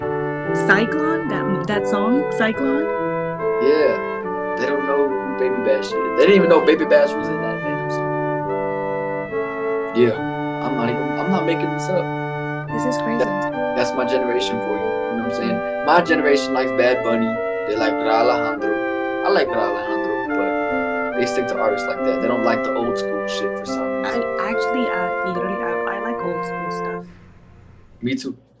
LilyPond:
<<
  \new Staff \with { instrumentName = "trumpet" } { \time 4/4 \tempo 4 = 71 a'2 b'2 | c''4 d''4 b'4 c''4 | d''2 e''2 | fis''2. a''4 |
g''2. e''4~ | e''4 f''4 g''4 a''4 | f''4 g''8 f''8 e''4 d''4 | e''4 f''4 d''4 c''4 | }
  \new Staff \with { instrumentName = "horn" } { \time 4/4 fis'8 g'8 a'8 fis'8 d'8 a'8 b'4 | a'2 g'4 e'4 | d'8 e'8 fis'4 b'4 a'4~ | a'2. d''4~ |
d''4 b'4 d''4 c''4 | e''4 d''4 c''2 | d''2 c''4 b'4 | c''2 ais'4. a'8 | }
  \new Staff \with { instrumentName = "trombone" } { \time 4/4 d'4. c'8 b4 e'4~ | e'4 d'2 c'8 b8 | a4 d'2 cis'4 | d'2. f'4 |
d'2 g'2 | a'8 ais'8 a'4 g'4 f'8 g'8 | a'4 g'2.~ | g'4 f'2. | }
  \new Staff \with { instrumentName = "tuba" } { \time 4/4 d8 e8 fis8 d8 g8 fis8 gis8 e8 | a8 g8 fis4 g4 a8 g8 | fis8 e8 d4 g4 a4 | d2. d'4 |
b4 g8 a8 b4 c'4 | cis'4 d'4 e'4 f'8 e'8 | d'8 c'8 b4 c'4 g4 | c'8 ais8 a4 ais4 f4 | }
>>